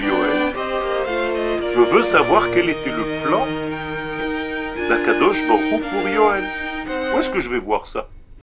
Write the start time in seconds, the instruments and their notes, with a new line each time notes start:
0.00 cello B3, viola D4, violin D5 G5
0.53 cello C4, viola G4, violin C5 D#5
0.80 cello A#3
1.05 cello A3, viola F4, violin F5
1.34 violin D#5
1.59 cello A#3, violin A#4 D5
2.10 cello A#2
2.61 cello D#3, viola D#4, violin D#5
3.70 violin G5
4.22 cello D#4
4.75 cello D4, viola F4, violin G#5
5.27 viola D#4, cello D#4, violin G5
5.81 cello A#3, viola D4, violin F5
6.33 viola D#4, cello D#4, violin G5
6.85 cello C4, violin C5 F#5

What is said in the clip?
Yoel. Je veux savoir quel était le plan d'Akadosh Baruch pour Yoel. Où est-ce que je vais voir ça?